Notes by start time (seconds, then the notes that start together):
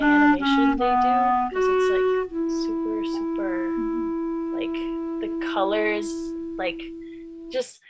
0.00 D4
0.38 C#4
0.77 B3
1.51 F#4
2.26 E4